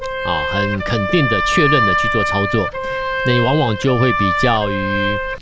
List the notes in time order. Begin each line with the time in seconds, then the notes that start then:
0.00 C5
0.79 D5
2.72 C5
3.86 D5
4.59 C5